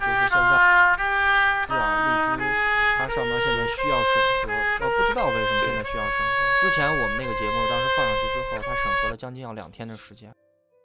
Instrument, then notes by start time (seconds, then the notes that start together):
oboe
0.00 G4
0.30 F4
0.97 G4
1.68 D#4
2.39 G#4
3.08 A#4
3.77 C5
4.47 G#4
4.80 A#4
5.17 C5
5.84 C#5
7.21 C5
8.61 C#5